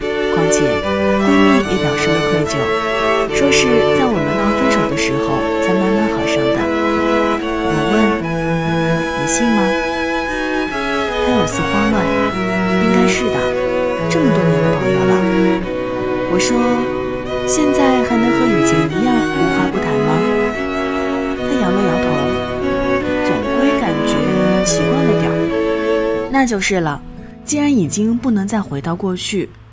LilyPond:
<<
  \new Staff \with { instrumentName = "violin" } { \time 4/4 \tempo 4 = 73 d''4. e''8 fis''4 e''4 | d''4 e''4 cis''4. d''8 | e''4 fis''4 gis''2~ | gis''2 fis''8 e''4. |
dis''8 cis''2~ cis''8 b'4~ | b'4 dis''4 e''4 fis''4 | e''2 dis''4. cis''8 | b'8 cis''8 d''2 cis''4 | }
  \new Staff \with { instrumentName = "violin" } { \time 4/4 a'4 b'8 cis''8 d''4 cis''4 | a'4 b'4 a'2 | b'4 cis''4 b'2~ | b'4 e''8 dis''8 cis''8 b'8 ais'4 |
b'2 ais'4 fis'4~ | fis'4 b'4 ais'8 gis'8 fis'4 | gis'4 fis'2.~ | fis'4 e'8 fis'8 gis'4 a'4 | }
  \new Staff \with { instrumentName = "viola" } { \time 4/4 fis'4 g'4 a'4. g'8 | fis'4 e'2.~ | e'1~ | e'8 fis'8 gis'4 cis'4 fis'4~ |
fis'4 gis'4 fis'8 e'8 dis'4~ | dis'4 fis'4 e'4 dis'8 cis'8 | b4 cis'4 b4. cis'8 | d'8 cis'8 b4 e'2 | }
  \new Staff \with { instrumentName = "cello" } { \time 4/4 d'4 g4 d4 a4 | d4 gis4 a2 | gis4 a4 e4 e'4~ | e'8 dis'8 cis'8 b8 ais8 gis8 fis4 |
b4 e4 fis4 b,4~ | b,2 cis4 dis4 | gis4 ais4 b4 b,4 | b8 a8 gis8 fis8 e4 a4 | }
>>